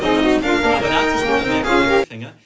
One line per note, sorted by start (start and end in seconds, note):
0.00 0.41 C4
0.00 0.43 D#4
0.00 0.20 G#4
0.00 0.41 D#5
0.20 0.40 F#4
0.41 0.63 D4
0.41 0.59 F4
0.41 1.62 A#4
0.41 0.82 F5
0.59 0.80 A#3
0.59 0.80 D4
0.80 1.20 D#4
0.80 1.23 D#4
0.80 1.63 G5
1.22 1.42 A#3
1.22 1.43 C#4
1.42 1.62 C4
1.42 1.65 D#4
1.62 2.04 C#4
1.62 1.85 F4
1.62 1.83 G#4
1.62 2.04 F5
1.85 2.04 G4
1.85 2.04 A#4